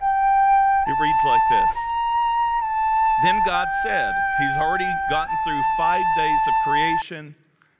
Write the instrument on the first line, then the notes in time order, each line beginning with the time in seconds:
flute
0.00 G5
0.84 A5
1.74 A#5
2.61 A5
3.51 G5
5.27 A5